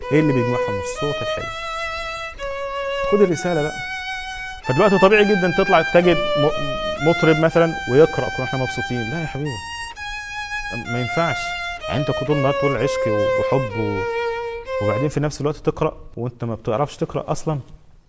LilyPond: \new Staff \with { instrumentName = "violin" } { \time 4/4 \tempo 4 = 127 b'2 dis''4 e''4~ | e''4 cis''2 fis''4~ | fis''4.~ fis''16 a''4 g''4~ g''16~ | g''8. d''4 dis''4 f''4 g''16~ |
g''1 | ais''4 gis''2 f''4~ | f''4 dis''4 cis''4 c''4~ | c''4 ais'2 c''4 | }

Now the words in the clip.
إيه اللي بيجمعهم؟ الصوت الحلو. خد الرسالة بقى. فدلوقتي طبيعي جدا تطلع تجد مطرب مثلا ويقرأ كنا إحنا مبسوطين. لا يا حبيبي. ما ينفعش. يعني انت طول النهار تقول عشق وحب و... وبعدين في نفس الوقت تقرأ وانت ما بتعرفش تقرأ أصلا.